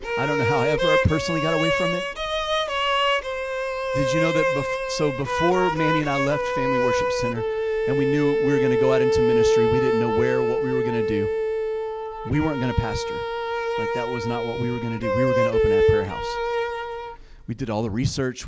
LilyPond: \new Staff \with { instrumentName = "violin" } { \time 4/4 \tempo 4 = 112 ais'4. c''8 cis''2 | dis''4 cis''4 c''2~ | c''4.~ c''16 b'8 ais'8 b'8 cis''8 b'16~ | b'4.~ b'16 a'2~ a'16~ |
a'1~ | a'2. ais'4~ | ais'1 | c''4 a'4 ais'2 | }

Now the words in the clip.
I don't know how I ever personally got away from it. Did you know that? Bef- so, before Mandy and I left Family Worship Center and we knew we were going to go out into ministry, we didn't know where, what we were going to do. We weren't going to pastor. Like that was not what we were going to do. We were going to open a prayer house. We did all the research.